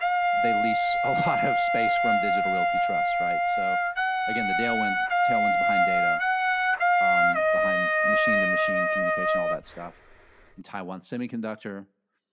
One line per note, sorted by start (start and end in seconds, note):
0.00 3.95 F5
3.95 5.08 F#5
5.09 6.19 F5
6.19 6.76 F#5
6.79 7.34 F5
7.34 9.61 D#5